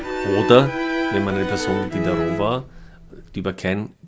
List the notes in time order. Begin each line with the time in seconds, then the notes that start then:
0.00 D#4 F#4 B4 A5
0.65 E4 G5
1.26 B3 D#4 F#5
1.56 A4
1.90 E3 E4 G#4 E5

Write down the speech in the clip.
Oder, wenn man eine Person wie Diderot war, die über kein